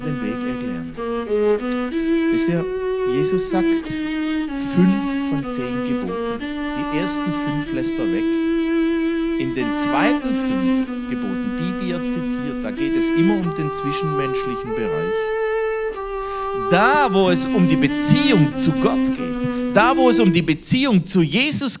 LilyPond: \new Staff \with { instrumentName = "viola" } { \time 4/4 \tempo 4 = 94 b4. ais8 gis8 b8 e'4 | fis'4. e'8 dis'4 cis'4~ | cis'8 b4 ais8 d'2 | e'2. d'4 |
c'4 b2. | e'4 g'2 a'4~ | a'4 g'2 c'4 | d'4 c'4 b4 e'4 | }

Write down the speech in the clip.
den Weg erklären? Ist ja, Jesus sagt fünf von zehn Geboten. Die ersten fünf lässt er weg. In den zweiten fünf Geboten, die, die er zitiert, da geht es immer um den zwischenmenschlichen Bereich. Da, wo es um die Beziehung zu Gott geht, da, wo es um die Beziehung zu Jesus